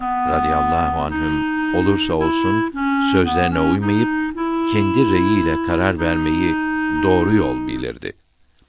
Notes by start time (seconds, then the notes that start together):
0.00 B3
1.08 D#4
2.17 E4
2.72 C#4
3.23 B3
3.50 C#4
3.78 D#4
4.34 E4
5.95 D#4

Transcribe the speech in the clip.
radıyallahu anhüm olursa olsun sözlerine uymayıp kendi reyiyle karar vermeyi doğru yol bilirdi.